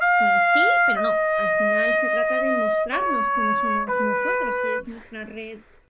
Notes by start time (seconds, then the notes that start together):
0.00 F5
0.95 D#5
2.91 C#5
3.87 B4